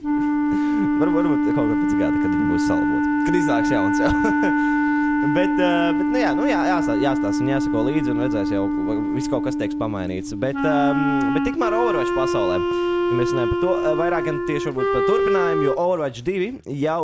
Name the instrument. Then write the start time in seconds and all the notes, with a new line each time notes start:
clarinet
0.00 D4
10.52 C#4
11.57 F4
14.75 G4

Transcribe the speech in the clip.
Varbūt, varbūt kaut kā pēc gada, kad viņi būs salaboti. Kad iznāks jauns jau. Bet, uh, bet nu, jā, nu, jā, jāstāsta, jāstāsta un jāsako līdzi, un redzēs, jau viss kaut kas tiks pamainīts. Bet, um, bet tikmēr Overwatch pasaulē, ja mēs runājam par to, uh, vairāk gan tieši par turpinājumu, jo Overwatch 2 jau